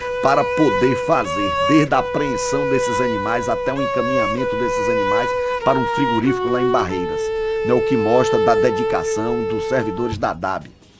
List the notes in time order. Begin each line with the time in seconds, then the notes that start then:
0.00 B4
1.24 C#5
1.91 B4
3.76 C#5
4.37 B4
5.60 A#4
6.25 F#4
6.89 A4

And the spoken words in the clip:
para poder fazer, desde a apreensão desses animais até o encaminhamento desses animais para um frigorífico lá em Barreiras, né, o que mostra da dedicação dos servidores da DAB.